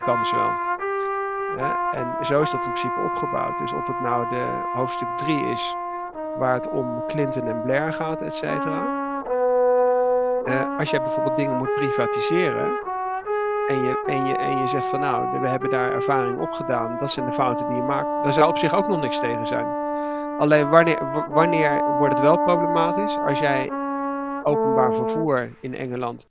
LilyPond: \new Staff \with { instrumentName = "trombone" } { \time 4/4 \tempo 4 = 76 f'4 g'4 f'8 e'8 f'4~ | f'2.~ f'8. dis'16~ | dis'2~ dis'8. cis'4 b16~ | b4~ b16 cis'8 dis'4 gis'4~ gis'16~ |
gis'16 fis'8 gis'4 fis'2 g'16~ | g'8. e'4 d'2~ d'16~ | d'2 e'4 d'4~ | d'2 cis'4 a4 | }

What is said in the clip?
kans wel. En zo is dat in principe opgebouwd. Dus of het nou de hoofdstuk 3 is, waar het om Clinton en Blair gaat, et cetera. Uh, als jij bijvoorbeeld dingen moet privatiseren en je, en, je, en je zegt van nou, we hebben daar ervaring op gedaan, dat zijn de fouten die je maakt, daar zou op zich ook nog niks tegen zijn. Alleen wanneer, wanneer wordt het wel problematisch? Als jij openbaar vervoer in Engeland